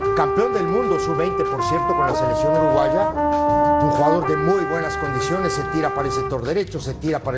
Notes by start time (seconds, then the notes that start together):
0.00 G4
1.57 F4
2.11 D#4
3.14 D4
4.24 G4